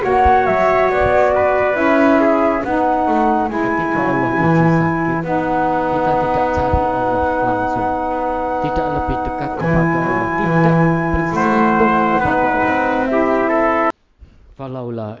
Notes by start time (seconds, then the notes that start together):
0.00 A#3 F#4 C#5 F#5
0.45 F#3 E5
0.89 B3 D5
1.34 B4
1.72 C#4 E4 E5
2.20 G#4
2.63 B3 D#4 B4 F#5
3.07 A3
3.48 G#3 E4 G#5
3.94 F#3
4.37 E3
5.23 B3 D#4 F#5
9.58 E3 E4 G#5
10.02 F#3
10.44 E3
11.31 A3 C5 F#5
12.18 B3 D#4 B4
12.63 C4
13.05 E4 G4 E5
13.48 A4